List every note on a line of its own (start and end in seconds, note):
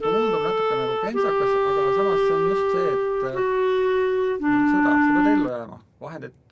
0.00 1.09 A4
1.13 3.31 G4
3.33 4.39 F#4
4.39 5.48 D4